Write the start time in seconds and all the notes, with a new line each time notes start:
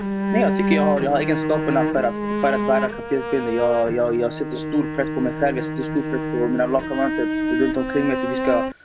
0.00 G3
0.99 D#3
1.94 G#3
2.89 A#3
3.88 D#3
6.80 D#4
7.75 C4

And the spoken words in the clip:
Nej, jag tycker jag har, jag har egenskaperna för att, för att bära kaptensbindeln. Jag, jag, jag sätter stor press på mig själv, jag sätter stor press på mina lagkamrater runt omkring mig för vi ska